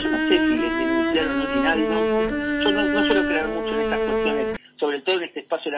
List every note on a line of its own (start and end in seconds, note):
0.00 0.57 D#4
0.57 1.14 E4
1.18 1.72 C#4
1.72 2.29 A3
2.29 3.40 D4
3.40 4.54 A3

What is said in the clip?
Yo no sé si es denunciar o no ni nadie. No, yo no, suelo creer mucho en estas cuestiones, sobre todo en este espacio de